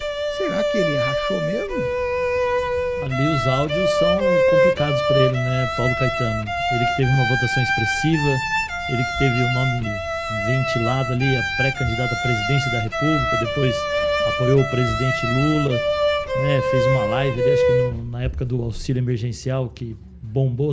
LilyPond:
\new Staff \with { instrumentName = "violin" } { \time 4/4 \tempo 4 = 107 d''2. b'4~ | b'4. e''4 d''4 c''8~ | c''8 d''4 e''2 f''8~ | f''8 g''2 a''4 f''8~ |
f''4. e''2~ e''8 | g''4 f''2 e''4 | d''2 e''2 | d''4 c''2 b'4 | }